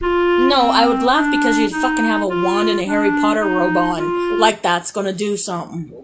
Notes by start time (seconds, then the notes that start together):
0.01 F4
0.54 C4
1.13 D4
1.70 D#4
2.26 F4
2.84 D4
3.37 D#4
3.96 F4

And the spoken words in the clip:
No, I would laugh because you'd fucking have a wand and a Harry Potter robe on. Like that's gonna do something.